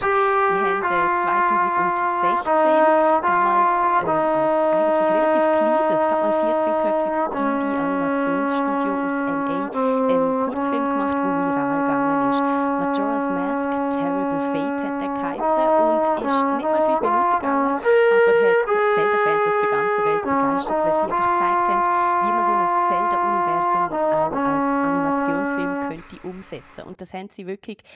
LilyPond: \new Staff \with { instrumentName = "trombone" } { \time 4/4 \tempo 4 = 74 g'4 f'2 dis'4 | f'4 dis'2.~ | dis'4 cis'2. | c'4 cis'2.~ |
cis'2. dis'4 | cis'8 dis'8 f'8 cis'8 ais'4 gis'4~ | gis'4 cis'8 dis'8 f'2~ | f'4. dis'8 cis'2 | }